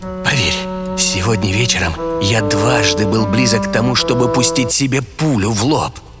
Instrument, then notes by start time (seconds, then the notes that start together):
bassoon
0.00 F#3
1.95 E3
2.35 D3
3.15 G3
3.96 E3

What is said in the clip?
Поверь, сегодня вечером я дважды был близок к тому, чтобы пустить себе пулю в лоб.